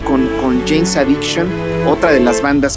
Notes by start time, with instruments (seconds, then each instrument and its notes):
0.00 cello A3, viola C#4, violin E4 A4
0.48 cello F#3, violin F#4
0.96 cello D3, viola D4
1.45 cello E3, viola E4, violin G#4 B4
1.95 cello A3, violin A4 C5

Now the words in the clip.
con, con James Addiction, otra de las bandas